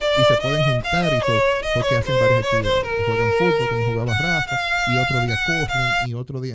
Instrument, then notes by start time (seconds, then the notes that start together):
violin
0.00 D5
0.40 D#5
0.83 F5
1.02 D#5
1.22 C#5
1.62 D#5
1.81 C#5
2.06 C5
2.42 C#5
2.63 C5
2.83 A#4
4.07 F#5
4.47 F5
5.27 F#5
5.68 F5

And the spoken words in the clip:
Y se pueden juntar y todo, porque hacen varias actividades. O juegan fútbol, como jugaba Rafa, y otro día corren, y otro día.